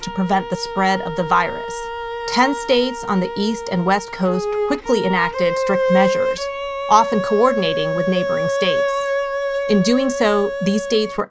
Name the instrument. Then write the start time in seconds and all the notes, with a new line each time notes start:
violin
0.00 A#4
4.25 G#4
4.84 A#4
5.33 C5
6.37 C#5